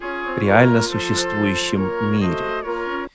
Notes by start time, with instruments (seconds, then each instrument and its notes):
0.00 bassoon C#4, clarinet F4, oboe G#4, flute C#5
0.25 bassoon C4
0.46 bassoon A#3, oboe A#4
0.88 bassoon F3, oboe A4, flute C5
1.75 bassoon A#3, oboe A#4, flute C#5
2.19 bassoon A3, clarinet F#4, oboe C5, flute D#5
2.62 bassoon A#3, clarinet F4, oboe A#4, flute C#5
2.85 bassoon C#4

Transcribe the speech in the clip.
реально существующем мире.